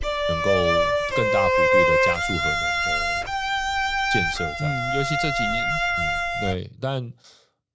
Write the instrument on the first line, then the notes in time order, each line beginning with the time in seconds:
violin
0.02 D5
1.10 C5
2.15 F5
3.26 G5
4.36 F5